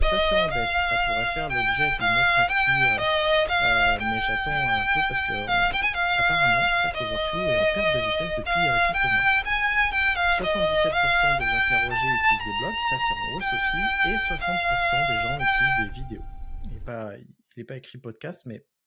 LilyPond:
\new Staff \with { instrumentName = "violin" } { \time 4/4 \tempo 4 = 121 dis''4 f''2 g''4 | f''4 g''4 dis''4 f''4 | g''2. f''8 g''16 gis''16 | f''2 dis''2~ |
dis''4 f''4 g''4 gis''4 | g''8 f''8 dis''4 f''4 g''4 | a''4 ais''2 g''4~ | g''4 f''2 g''4 | }